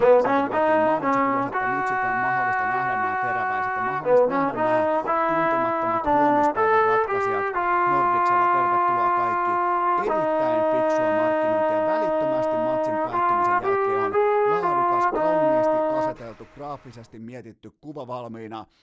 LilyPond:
\new Staff \with { instrumentName = "trombone" } { \time 4/4 \tempo 4 = 119 b8 cis'8 dis'4 cis'4 fis'4~ | fis'1 | b8 cis'8 dis'4 e'2 | d'4 a'4 g'4 f'4~ |
f'1 | dis'1~ | dis'2 f'4 g'4 | gis'4 f'4 dis'2 | }